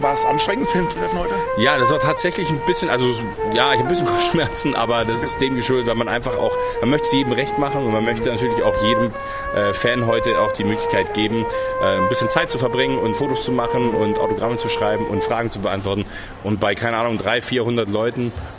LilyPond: \new Staff \with { instrumentName = "flute" } { \time 4/4 \tempo 4 = 125 a'4 ais'4 a'8 ais'8 c''4~ | c''8 ais'2~ ais'8 a'4 | f'4 ais'2.~ | ais'4 b'4 ais'4 gis'4~ |
gis'4 ais'4 c''4 cis''4~ | cis''4 c''4 ais'4 gis'8 ais'8 | c''2 ais'4. a'8 | ais'4 a'4 ais'4. a'8 | }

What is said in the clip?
War es anstrengend, das Fan-Treffen heute? Ja, das war tatsächlich ein bisschen, also ja, ich habe ein bisschen Kopfschmerzen, aber das ist dem geschuldet, weil man einfach auch, man möchte es jedem recht machen und man möchte natürlich auch jedem äh, Fan heute auch die Möglichkeit geben, äh, ein bisschen Zeit zu verbringen und Fotos zu machen und Autogramme zu schreiben und Fragen zu beantworten. Und bei, keine Ahnung, 300, 400 Leuten